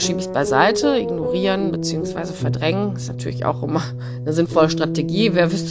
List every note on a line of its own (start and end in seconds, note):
0.01 0.41 F#3
0.41 0.81 G#3
0.81 1.21 A#3
1.21 1.58 B3
1.58 1.98 E3
2.00 2.40 F#3
2.40 4.50 B2
4.51 5.70 E3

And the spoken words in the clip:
schiebe ich es beiseite, ignorieren beziehungsweise verdrängen, ist natürlich auch immer eine sinnvolle Strategie, wer wüsste